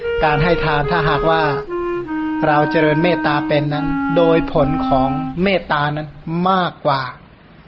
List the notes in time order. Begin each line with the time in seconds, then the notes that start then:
0.00 A#4
0.81 G#4
1.67 F4
2.04 D#4
3.68 C#4
4.53 C4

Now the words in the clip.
การให้ทานถ้าหากว่าเราเจริญเมตตาเป็นนั้นโดยผลของเมตตานั้นมากกว่า